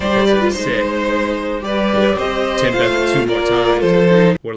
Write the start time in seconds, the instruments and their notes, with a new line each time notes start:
0.00 cello G3, viola G4, violin C5 D5
0.28 violin B4
0.40 viola F4
0.51 cello G#3, viola D#4, violin C5
1.60 cello G3, viola G4, violin B4 D5
2.16 cello C4, violin C5 D#5
2.71 cello A3, viola F4, violin F5
3.27 cello A#3, violin A#4 D5
3.80 cello F3, violin A4 C5
4.11 viola D#4